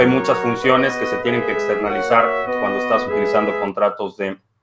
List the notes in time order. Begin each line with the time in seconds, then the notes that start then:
0.00 F#3 F#4 A#4 C#5
0.58 B3 B4 D#5
1.22 A#3 G#4 E5
1.53 G#3
1.85 A#3 F#4 C#5 F#5
2.18 E5
2.45 B3 B4 D#5
3.07 G#3 G#4 E5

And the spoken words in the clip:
Hay muchas funciones que se tienen que externalizar cuando estás utilizando contratos de